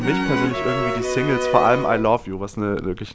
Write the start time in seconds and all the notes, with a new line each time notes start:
0.00 F#3 C#4 A#4 F#5
0.26 G#3 B4
0.48 A#3 F#4 C#5 E5
1.01 B3 B4 D#5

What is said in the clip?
mich persönlich irgendwie die Singles, vor allem I Love You, was eine, wirklich